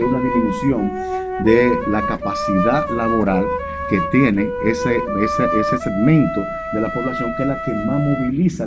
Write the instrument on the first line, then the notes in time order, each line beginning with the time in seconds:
flute
0.00 B4
0.74 F#4
1.45 B4
1.80 C#5
2.20 D5
2.86 C#5
3.29 B4
3.58 C#5
4.35 B4
5.06 D5
5.79 E5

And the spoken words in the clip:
es una disminución de la capacidad laboral que tiene ese, ese, ese, segmento de la población que es la que más moviliza